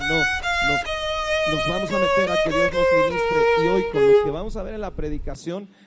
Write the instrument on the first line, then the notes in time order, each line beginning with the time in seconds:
violin
0.00 F#5
0.42 F5
0.85 D#5
1.90 C#5
2.27 D#5
2.50 C#5
2.73 C5
3.10 A#4
3.93 G#4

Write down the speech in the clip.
No, nos, nos vamos a meter a que Dios nos ministre y hoy con lo que vamos a ver en la predicación,